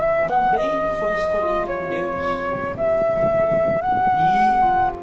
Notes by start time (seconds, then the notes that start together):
0.00 E5
0.29 F#5
0.56 D#5
1.67 C#5
2.76 E5
3.81 F#5